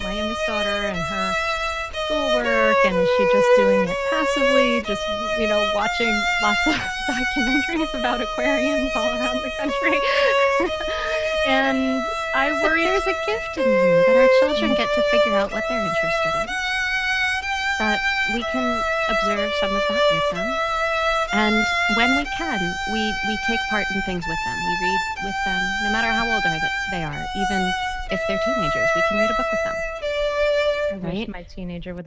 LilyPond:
\new Staff \with { instrumentName = "violin" } { \time 4/4 \tempo 4 = 62 dis''4 e''4 dis''8 cis''8 b'4 | cis''4 dis''4 f''4 fis''4 | dis''2 cis''4 dis''4 | e''2 c''4 d''4 |
e''4 fis''4 g''4 e''4 | d''4 e''4 f''4 g''4~ | g''4 a''4 g''2 | fis''4 e''2 d''4 | }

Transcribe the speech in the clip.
my youngest daughter and her schoolwork and is she just doing it passively just you know watching lots of documentaries about aquariums all around the country and i But worry there's a gift in here that our children Mm. get to figure out what they're interested in. That we can observe some of that with them. And when we can, we we take part in things with them. We read with them, no matter how old are that they are. Even if they're teenagers, we can read a book with them. i wish my teenager would